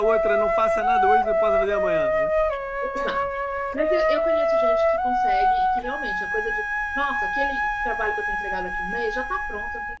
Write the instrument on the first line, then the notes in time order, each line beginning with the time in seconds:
flute
0.00 E5
0.81 F#5
1.24 E5
1.67 D#5
2.49 C#5
3.75 D#5
4.15 E5
4.97 F#5
5.83 G#5